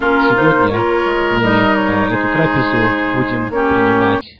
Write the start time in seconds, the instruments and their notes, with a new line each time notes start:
0.00 bassoon A#3, clarinet C#4, oboe F4, flute A#4
0.34 clarinet D#4, flute C5
0.67 clarinet F4, oboe A#4, flute C#5
1.05 bassoon G#3
1.41 bassoon G3, clarinet D#4, flute D#5
1.75 flute C#5
2.09 bassoon G#3, oboe G#4, flute C5
3.50 bassoon A#3, clarinet C#4, oboe G4, flute C#5